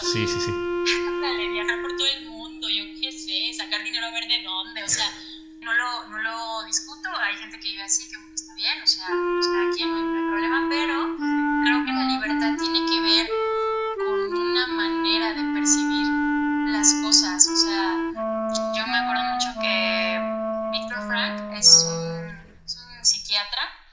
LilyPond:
\new Staff \with { instrumentName = "clarinet" } { \time 4/4 \tempo 4 = 86 f'2. dis'4~ | dis'1~ | dis'1~ | dis'4 f'4 e'2 |
d'4 c'8 d'8 e'4 a'4 | g'8 f'8 e'4 d'2~ | d'4 e'4 a4 b4 | a2 gis4 e4 | }